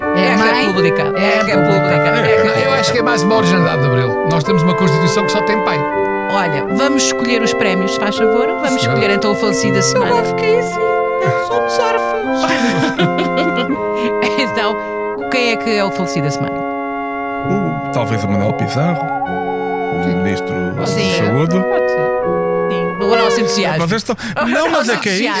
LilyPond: <<
  \new Staff \with { instrumentName = "trumpet" } { \time 4/4 \tempo 4 = 81 d''4. e''8 f''4 e''4 | d''2 c''2 | b'4 e''2 f''4~ | f''8 e''4 f''2 g''8~ |
g''4. f''4 c''4.~ | c''8 f''2.~ f''8~ | f''2 fis''2 | e''4 dis''4 cis''2 | }
  \new Staff \with { instrumentName = "horn" } { \time 4/4 a'4 b'8 cis''8 d''4 cis''4 | a'4 g'4 a'2 | g'2. a'4 | g'8 ais'4 a'4 c''4 d''8~ |
d''8 c''8 ais'8 gis'2~ gis'8~ | gis'1~ | gis'2 a'2 | ais'4 fis'4 gis'4 ais'4 | }
  \new Staff \with { instrumentName = "trombone" } { \time 4/4 fis'4 g'4 a'2 | f'4 e'8 d'8 e'4 d'4~ | d'4 c'2.~ | c'2~ c'8 f'4.~ |
f'8 e'4 c'4 dis'4.~ | dis'8 cis'2.~ cis'8~ | cis'1~ | cis'4 b2 ais4 | }
  \new Staff \with { instrumentName = "tuba" } { \time 4/4 d'4 g4 d4 a4 | d'8 c'8 b4 a8 g8 fis4 | g4 c'4 ais4 a4 | ais8 c'8 c8 f4 a4 ais8~ |
ais8 c'4 f4 gis4.~ | gis8 cis'2. cis8~ | cis2 fis2~ | fis4 b4 f4 g4 | }
>>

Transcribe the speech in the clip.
É a mãe, República. É a República. É, Não, eu acho que é mais uma originalidade de Abril. Nós temos uma Constituição que só tem pai. Olha, vamos escolher os prémios, se faz favor. Vamos senhora. escolher então o falecido da semana. Agora fiquei assim. Somos órfãos. então, quem é que é o falecido da semana? O, talvez o Manuel Pizarro, o Ministro da Sim. Saúde. Pode ser. Sim, no nosso entusiasmo. Vocês estão... Não, mas é que é isso.